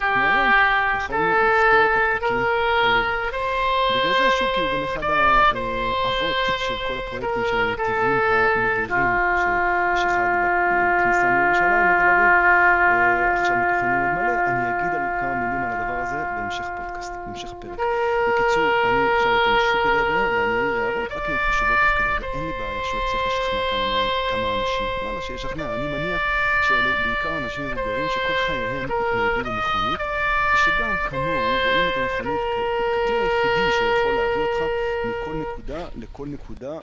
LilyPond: \new Staff \with { instrumentName = "oboe" } { \time 4/4 \tempo 4 = 54 g'4 a'4 ais'4 c''4~ | c''8 d''8 c''4. ais'8 a'4 | f'1~ | f'1 |
ais'2. d''4 | c''2. d''4~ | d''4 c''4 ais'8 dis''8 d''4 | c''4 ais'2. | }